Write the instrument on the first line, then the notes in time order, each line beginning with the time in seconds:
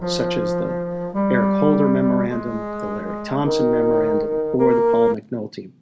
bassoon
0.00 F3
1.13 G3
2.28 G#3
3.42 D#3
4.58 A#3